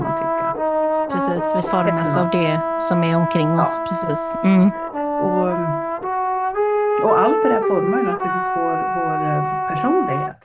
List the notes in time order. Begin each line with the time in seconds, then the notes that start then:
0.00 E4
0.56 D#4
1.08 C#4
1.36 D#4
1.65 E4
4.92 D4
5.46 E4
6.01 F#4
6.54 G#4
7.08 A4
7.62 G4
8.19 F#4